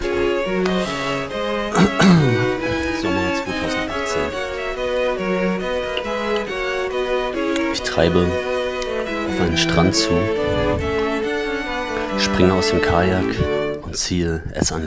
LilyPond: <<
  \new Staff \with { instrumentName = "violin" } { \time 4/4 \tempo 4 = 139 cis''4. dis''8 e''4 dis''4 | e''4 fis''4 gis''4 a''4 | gis''8 fis''8 e''4 fis''8 e''8 dis''4 | cis''4 dis''4 e''4 fis''4 |
dis''4 cis''4 dis''2~ | dis''4 e''8 fis''8 g''4 cis''4 | d''4 e''4 fis''2 | e''2. d''4 | }
  \new Staff \with { instrumentName = "violin" } { \time 4/4 gis'4 ais'8 c''8 cis''4 c''4 | cis''4 b'2 cis''4 | dis''4 cis''2 b'4 | ais'4 b'2 cis''4 |
b'4 gis'8 ais'8 b'2~ | b'2. a'4~ | a'8 gis'8 a'2 b'4~ | b'4 a'4. g'8 fis'4 | }
  \new Staff \with { instrumentName = "viola" } { \time 4/4 f'4 fis'4 gis'2~ | gis'4 fis'4 e'2 | dis'4 gis'4 fis'2~ | fis'2 gis'4 fis'4~ |
fis'4 e'4 fis'2~ | fis'4 e'2. | d'4 cis'4 d'2~ | d'2 cis'4 a4 | }
  \new Staff \with { instrumentName = "cello" } { \time 4/4 cis'4 fis4 cis4 gis4 | cis'4 dis'4 e'8 dis'8 cis'4 | c'4 cis'8 b8 ais4 b4 | fis4 b8 ais8 gis4 ais4 |
b4 cis'4 b2~ | b8 a8 gis8 fis8 e4 a4 | b4 a4 d'8 cis'8 b8 a8 | g4 a4 a,4 d4 | }
>>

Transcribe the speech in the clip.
klar. Sommer 2018. Ich treibe auf einen Strand zu, springe aus dem Kajak und ziehe es an